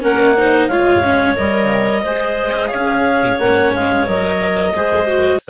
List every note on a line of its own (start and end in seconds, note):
0.00 0.67 A#3
0.00 0.34 C#4
0.00 0.34 A#4
0.00 0.67 F#5
0.37 0.70 D#4
0.37 0.69 C5
0.67 1.35 G#3
0.67 1.02 F4
0.67 2.03 C#5
0.67 1.35 F5
1.02 1.35 C#4
1.35 2.04 G3
1.35 2.03 A#4
1.35 2.70 D#5
2.03 2.71 G#3
2.03 3.39 G#4
2.03 2.69 C5
2.69 3.38 C#4
2.69 4.71 C#5
2.69 3.39 F5
3.38 3.72 A#3
3.38 4.06 C#4
3.38 3.72 F#5
3.74 4.07 G#3
3.74 4.07 F5
4.07 4.74 F#3
4.07 4.74 A#4
4.07 5.39 D#5
4.74 5.39 G#3
4.74 5.07 G#4
4.74 5.39 C5
5.07 5.39 F#4